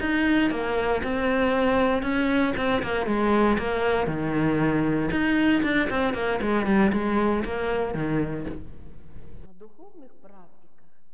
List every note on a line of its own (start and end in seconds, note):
0.00 0.50 D#4
0.50 1.02 A#3
1.03 2.02 C4
2.02 2.53 C#4
2.56 2.82 C4
2.82 3.06 A#3
3.06 3.57 G#3
3.58 4.07 A#3
4.07 5.09 D#3
5.11 5.62 D#4
5.62 5.88 D4
5.89 6.14 C4
6.14 6.39 A#3
6.41 6.66 G#3
6.66 6.92 G3
6.92 7.44 G#3
7.44 7.94 A#3
7.94 8.45 D#3